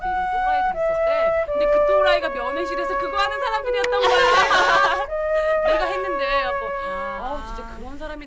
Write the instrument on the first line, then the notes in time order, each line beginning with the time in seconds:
flute
0.00 F#5
0.74 E5
1.47 D5
2.19 C#5
3.63 B4
4.34 C#5
5.07 D#5
5.80 C#5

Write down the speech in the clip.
때 이런 또라이들이 있었대. 근데 그 또라이가 면회실에서 그거 하는 사람들이었던 거야. 내가 했는데 하고 아, 아 진짜 그런 사람이